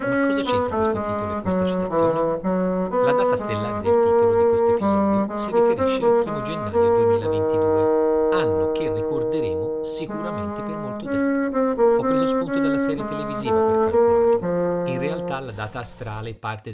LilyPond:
\new Staff \with { instrumentName = "bassoon" } { \time 4/4 \tempo 4 = 125 cis'4 b8 a8 gis4 fis4 | e4 fis4 b4 gis4 | ais2 g4 gis8 ais8 | c'8 ais8 gis4 ais4 dis4~ |
dis1~ | dis4 gis2 cis'4 | c'8 ais8 c'4 cis'4 gis4 | a4 ais4 f2 | }